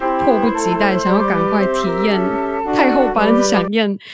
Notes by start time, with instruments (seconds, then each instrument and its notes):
0.00 bassoon C4, clarinet E4, flute G4 C5
0.28 bassoon B3
0.53 bassoon A3, flute A4
0.78 flute C5
1.06 bassoon G3, clarinet G4, flute D5
1.33 flute B4
1.57 bassoon C4, flute C5 E5
1.86 flute A#4
2.10 bassoon C#4, flute A4
2.63 bassoon D4, clarinet F#4, flute F#5
3.13 bassoon G3, clarinet G4, flute B4 D5